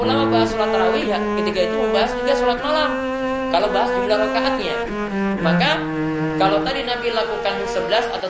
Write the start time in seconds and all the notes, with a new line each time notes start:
0.00 A2
0.49 A3
1.03 G#3
1.55 A3
2.06 B3
2.59 C4
3.60 B3
4.10 C4
4.61 A#3
4.89 G#3
5.10 G3
5.40 F3
5.64 D#3
6.69 A#3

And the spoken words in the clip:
ulama bahas sholat tarawih ya ketika itu membahas juga sholat malam. Kalau bahas jumlah rakaatnya, maka kalau tadi Nabi lakukan 11 atau